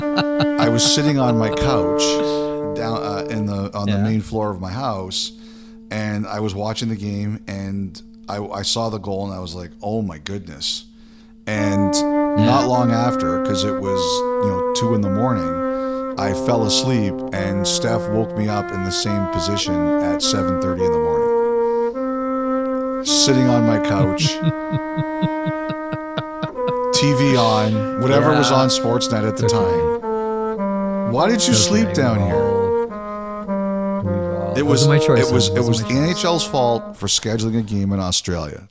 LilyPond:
\new Staff \with { instrumentName = "bassoon" } { \time 4/4 \tempo 4 = 52 d'4 d2 a4~ | a1~ | a2 d'4 c'4 | b4 c'4 c4 f4 |
f'8 e'8 d'8 c'8 ais4 c'4 | d'4 dis'2 b4 | c'4. ais8 a8 g8 f4 | ais8 gis8 g8 f8 dis4 gis4 | }